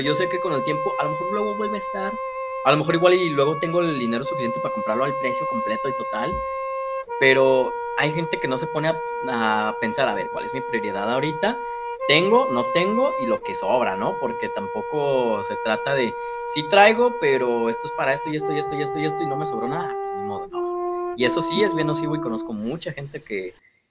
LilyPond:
\new Staff \with { instrumentName = "saxophone" } { \time 4/4 \tempo 4 = 85 c''1 | cis''2 c''2~ | c''2 ais'2~ | ais'1~ |
ais'4 c''2 ais'4~ | ais'1~ | ais'2 g'2~ | g'4 f'4 e'2 | }